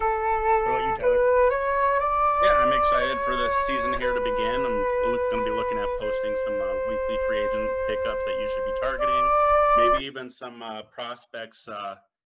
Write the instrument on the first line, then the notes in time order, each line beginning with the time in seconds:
flute
0.00 A4
1.01 B4
1.50 C#5
1.99 D5
2.99 C#5
4.00 B4
6.00 C5
8.99 D5